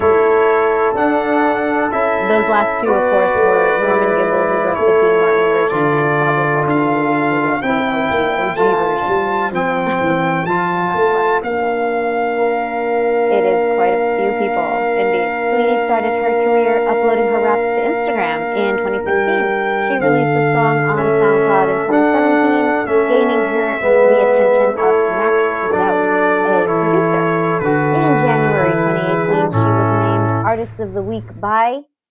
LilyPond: <<
  \new Staff \with { instrumentName = "trumpet" } { \time 4/4 \tempo 4 = 63 cis''4 fis''4 e''4 d''4~ | d''4 cis''4 d''4 f''4 | g''4 a''4 g''4 a''4 | f''1~ |
f''1 | g''4 f''4 e''4 fis''4 | e''2 cis''4 d''4 | cis''4 b'2 a'4 | }
  \new Staff \with { instrumentName = "horn" } { \time 4/4 a'2. b'4~ | b'4 a'2. | c''1~ | c''4 ais'2.~ |
ais'1~ | ais'4 a'2.~ | a'4 b'4 a'2~ | a'2~ a'8 gis'8 e'4 | }
  \new Staff \with { instrumentName = "trombone" } { \time 4/4 e'4 d'4 e'4 fis'4 | e'2 f'2 | e'4 f'4 c'4 f'4 | d'1~ |
d'1~ | d'2 cis'4 d'4 | cis'4 b4 e'4 d'4 | e'4 fis'4 e'8. d'16 cis'4 | }
  \new Staff \with { instrumentName = "tuba" } { \time 4/4 a4 d'4 cis'4 b8 a8 | gis4 a4 d4 d'4 | c'8 ais8 a8 g8 f8 e8 f8 a8 | ais1~ |
ais1 | g4 d4 a4 d'4 | a4 gis4 a4 fis4 | e4 d4 e4 a,4 | }
>>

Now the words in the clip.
Ruiz. Wow. Those last two, of course, were Norman Gimbel, who wrote the Dean Martin version, and Pablo Beltran Ruiz, who wrote the OG OG Yeah, version. original. Yeah, for sure. Damn, that's a lot of people. It is quite a few people, indeed. Saweetie started her career uploading her raps to Instagram in 2016. She released a song on SoundCloud in 2017, gaining her the attention of Max Gauss, a producer. In January 2018, she was named Artist of the Week by